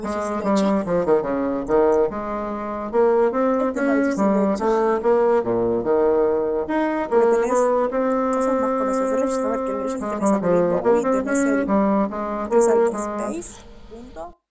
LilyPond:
\new Staff \with { instrumentName = "bassoon" } { \time 4/4 \tempo 4 = 144 gis4 g4 f8 dis8 cis4 | dis4 gis2 ais4 | c'4 cis'4 g4 a4 | ais4 ais,4 dis2 |
dis'4 ais4 b4 c'4~ | c'1 | gis8 g8 f4 ais8 c'8 cis'4 | g4 gis4 ais4 gis4 | }